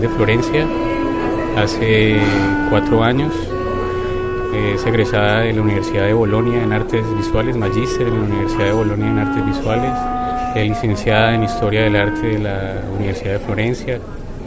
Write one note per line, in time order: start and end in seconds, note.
0.00 2.07 E4
2.07 3.10 D4
3.10 3.45 E4
3.46 5.53 F#4
5.53 6.22 E4
6.22 6.86 F#4
6.86 7.55 E4
7.57 8.25 F#4
8.25 8.94 E4
8.96 9.64 C#4
9.64 10.66 B3
10.66 10.83 A#3
10.86 11.03 G#3
11.04 11.72 A#3
11.72 12.41 D#4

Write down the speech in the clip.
de Florencia hace cuatro años. Es egresada de la Universidad de Bolonia en Artes Visuales, magíster en la Universidad de Bolonia en Artes Visuales es licenciada en Historia del Arte de la Universidad de Florencia.